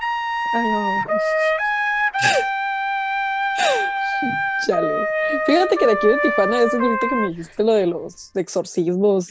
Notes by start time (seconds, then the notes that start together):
0.00 A#5
1.07 D#5
1.58 G#5
2.13 G5
4.71 D#5
5.75 D5
6.79 C5